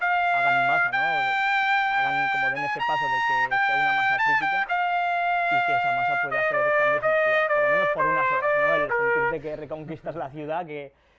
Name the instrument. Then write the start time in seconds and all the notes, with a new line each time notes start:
trumpet
0.00 F5
0.92 G5
2.55 G#5
2.79 A#5
3.50 G5
4.18 A5
4.41 G5
4.69 F5
6.30 D#5
6.52 D5
7.02 D#5
7.48 D5
7.98 C5
8.41 D5
8.89 A#4